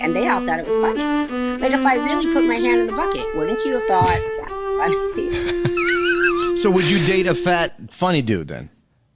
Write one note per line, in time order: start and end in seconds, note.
0.00 0.63 B3
0.66 0.95 A3
0.95 1.27 D4
1.29 1.59 B3
1.59 1.91 C4
1.94 2.23 D4
2.23 2.55 E4
2.56 2.88 F4
2.89 3.18 G4
3.18 4.45 A4
4.48 5.12 G4
5.13 7.68 F4